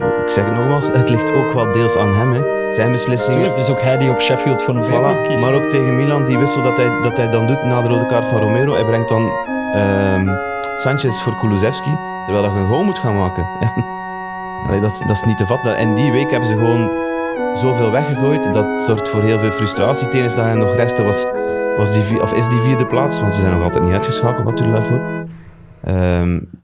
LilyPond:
<<
  \new Staff \with { instrumentName = "trumpet" } { \time 4/4 \tempo 4 = 76 ais'4. c''8 d''4 dis''4 | f''2 dis''2 | f''4 g''4 gis''4 ais''4 | gis''4 f''4 ais''2~ |
ais''2. a''4~ | a''4 gis''4 fis''4 gis''8 fis''8 | e''4 fis''4 dis''4 b'4 | cis''4 b'4 a'4 b'4 | }
  \new Staff \with { instrumentName = "horn" } { \time 4/4 f'4 g'8 a'8 ais'2 | c''4 ais'8 gis'8 g'4 ais'4~ | ais'2 c''4 cis''4 | dis''4 cis''2.~ |
cis''1 | b'2~ b'8. a'16 gis'4~ | gis'4 fis'2 e'4~ | e'2~ e'8 dis'8 e'4 | }
  \new Staff \with { instrumentName = "trombone" } { \time 4/4 d'4 dis'4 f'4 dis'4~ | dis'4 d'4 dis'4 g'4 | f'4 dis'2 g'8 f'8 | dis'4 gis'4 fis'2~ |
fis'1~ | fis'4 e'4 d'4 dis'4 | cis'2 b2 | a4 gis4 a4 gis4 | }
  \new Staff \with { instrumentName = "tuba" } { \time 4/4 ais4 dis4 ais4 g4 | gis4 ais4 dis4 dis'4 | d'4 cis'4 c'4 ais4 | c'4 cis'4 fis2~ |
fis1 | dis'4 e'4 b4 c'4 | cis'4 ais4 b4 gis4 | a4 e4 fis4 e4 | }
>>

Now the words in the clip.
ik zeg het nogmaals, het ligt ook wel deels aan hem. Hè. Zijn beslissingen. Tuurlijk, het is ook hij die op Sheffield voor een Voilà. kiest. Maar ook tegen Milan, die wissel dat hij, dat hij dan doet na de rode kaart van Romero. Hij brengt dan ehm, Sanchez voor Kulusevski, terwijl dat je een goal moet gaan maken. Allee, dat, is- dat is niet te vatten. En die week hebben ze gewoon zoveel weggegooid. Dat zorgt voor heel veel frustratie. Het enige dat hij nog restte was, was die, of is die vierde plaats, want ze zijn nog altijd niet uitgeschakeld natuurlijk daarvoor. Ehm,